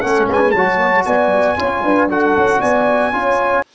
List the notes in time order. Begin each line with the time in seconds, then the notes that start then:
0.00 A3 C#4 A4 F#5
0.28 G#3 B4 G#5
0.51 F#3 F#4 C#5 A5
1.05 B3 D5 G#5
1.57 C#4 F4 C#5
1.83 D4 B4
2.08 F#4 A4 F#5
2.36 C#4
2.60 B3 D5 G#5
3.12 C#4 F4 C#5